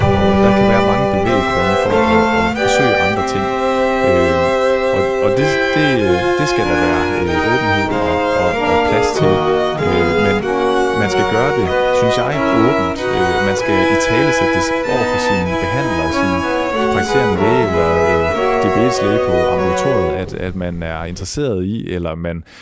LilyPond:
<<
  \new Staff \with { instrumentName = "violin" } { \time 4/4 \tempo 4 = 95 d''2 e''4 f''4 | g''4 e''2.~ | e''8 g''4 gis''2 g''8~ | g''8 f''2 dis''4 f''8~ |
f''8 fis''2 dis''4 e''8~ | e''8 fis''4 gis''2 a''8~ | a''8 gis''2 fis''4 e''8~ | e''2 dis''4 cis''4 | }
  \new Staff \with { instrumentName = "violin" } { \time 4/4 b'2 c''2 | d''4 c''2.~ | c''2~ c''8 ais'4.~ | ais'8 c''4 ais'8 gis'8 fis'4 gis'8~ |
gis'8 fis'4 ais'4 b'4 ais'8~ | ais'8 b'2.~ b'8~ | b'4. cis''4. b'8 ais'8 | b'4 cis''4. b'4. | }
  \new Staff \with { instrumentName = "saxophone" } { \time 4/4 g'2. a'4 | g'1~ | g'4. f'2 dis'8~ | dis'4. d'4 ais4 b8~ |
b8 cis'4 fis'2 e'8~ | e'8 fis'4 e'2 b8~ | b8 e'2 fis'8 gis'8 a'8 | gis'4 fis'2. | }
  \new Staff \with { instrumentName = "double bass" } { \time 4/4 g2 c'8 b8 a4 | b4 c'2.~ | c'8 e'4 f'4 d'4 dis'8~ | dis'8 gis4 ais4 dis4 gis8~ |
gis8 ais4 fis4 b4 cis'8~ | cis'8 dis'4 e'2 dis'8~ | dis'8 e'8 dis'8 cis'8 b8 a8 gis8 fis8 | gis4 ais4 b4 fis4 | }
>>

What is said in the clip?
Og der kan være mange bevæggrunde for at, at forsøge andre ting. Øh, og og det, det, øh, det skal der være øh, åbenhed og, og, og plads til. Øh, men man skal gøre det, synes jeg, åbent. Øh, man skal i tale sætte det over for sin behandler, sin praktiserende læge eller øh, diabeteslæge på ambulatoriet, at, at man er interesseret i, eller man